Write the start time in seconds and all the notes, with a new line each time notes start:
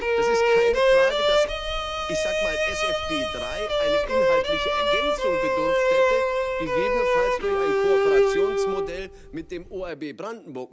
0.00 A#4
0.73 C5
1.10 D5
1.48 D#5
3.69 D5
4.08 C5
4.43 D5
5.18 C5
6.65 B4
7.40 G4